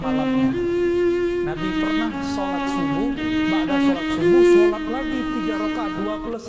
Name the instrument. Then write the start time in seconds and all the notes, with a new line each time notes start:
viola
0.01 C4
0.53 F4
1.56 D#4
2.11 C#4
3.17 D#4
3.67 C#4
3.95 D#4
4.20 F4
4.72 D#4